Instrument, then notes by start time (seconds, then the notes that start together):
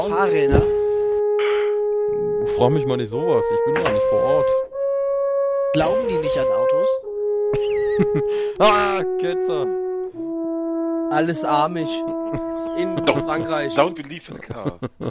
horn
0.00 G#4
3.11 A#4
3.86 C5
4.71 C#5
5.84 C5
6.03 A#4
6.22 C5
7.03 G#4
8.55 F#4
10.14 E4
11.31 D#4
11.67 E4